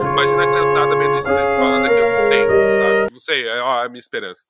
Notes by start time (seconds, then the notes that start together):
0.00 C#3 F4 G#4 C#5
1.23 C#4 G#4 C#5 F5
1.56 C4
1.87 A#3 A#4
2.16 G#3
2.48 G3 D#5